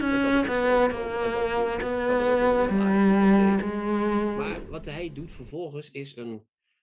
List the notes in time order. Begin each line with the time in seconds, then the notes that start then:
0.00 C#4
0.47 B3
0.90 A#3
1.82 B3
2.69 G3
3.61 G#3